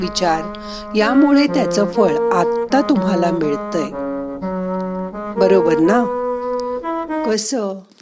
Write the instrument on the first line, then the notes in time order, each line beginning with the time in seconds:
bassoon
0.01 G#3
0.99 C#4
1.47 F3
1.93 A#3
2.69 G#3
2.94 F#3
3.40 G#3
3.90 C#3
4.41 F#3
5.12 G#3
5.35 A#3
5.82 B3
6.82 E4
7.07 D#4